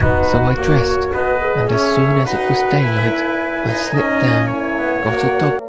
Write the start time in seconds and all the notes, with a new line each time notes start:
0.00 B3 D#4 F#4 B4
0.55 A#3 F#4 C#5
1.12 B3 B4 D#5
1.40 G#4
1.66 C#4 C#5 E5
2.24 D#4 F#4 B4 F#5
2.80 E4 G#5
3.68 D#4
3.89 D#4 D#5
3.96 C#4
4.47 E4 C#5
4.77 B3
5.04 A#3 F#4 F#5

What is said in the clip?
so I dressed, and as soon as it was daylight, I slipped down, got a dog